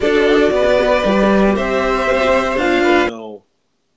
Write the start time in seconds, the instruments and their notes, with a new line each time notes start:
0.00 cello D4, viola F#4, violin A4 D5
0.51 cello B3, violin B4
1.05 cello G3, viola G4
1.55 cello C4, violin C5 E5
2.56 cello D4, viola F4, violin F5
2.82 violin B4